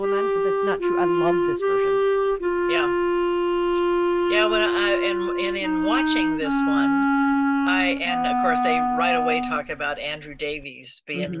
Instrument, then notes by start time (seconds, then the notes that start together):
clarinet
0.00 G4
0.79 F4
1.59 G4
2.39 F4
5.60 D#4
6.40 C#4
8.04 B3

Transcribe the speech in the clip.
one then. But that's not true. I love this version. Yeah, yeah. When I and and in watching this one, I and of course they right away talk about Andrew Davies being Mhm.